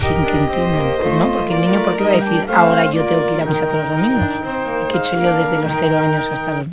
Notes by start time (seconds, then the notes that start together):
0.00 D#4 G4 A#4 D#5
0.24 D4
0.48 C4 C5
0.74 A#3
0.99 A3 F4
1.48 A#3 A#4 D5
1.73 A3
1.95 G3 D#4 D#5
2.20 D4 G5
2.46 A3 C4 C5 F5
2.92 A#3 F4 A#4 D5
3.42 D#3 D#4 G5
3.95 D#4
4.17 D4
4.42 C4 C5
4.64 A#3
4.89 G#3 F5
5.17 A#3 D4 A#4
5.64 D#3 D#4 G5